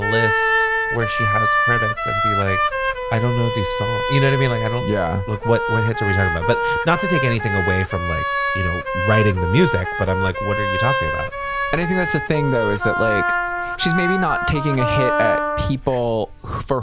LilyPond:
\new Staff \with { instrumentName = "oboe" } { \time 4/4 \tempo 4 = 122 a'2 d''2 | e''4 d''8 c''8 b'2~ | b'2. ais'4 | gis'4 ais'4 c''4 gis'4 |
cis''2 c''4 ais'4 | gis'8 ais'8 c''2 cis''4 | gis'4 ais'4 f'2 | fis'4 f'8 dis'8 d'2 | }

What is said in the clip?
list where she has credits and be like I don't know these songs. You know what I mean? Like I don't yeah like what what hits are we talking about? But not to take anything away from like, you know, writing the music, but I'm like what are you talking about? and i think that's the thing though is that like she's maybe not taking a hit at people for